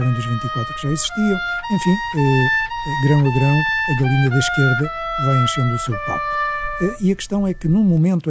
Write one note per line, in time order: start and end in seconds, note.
0.00 1.07 D#5
1.09 1.62 F5
1.62 2.16 A#5
2.16 2.69 A5
2.69 3.23 A#5
3.24 4.03 A5
4.03 4.29 G5
4.30 4.82 F5
4.82 5.90 E5
5.91 6.98 D5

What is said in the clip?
além dos 24 que já existiam. Enfim, eh, grão a grão, a galinha da esquerda vai enchendo o seu papo. E a questão é que, num momento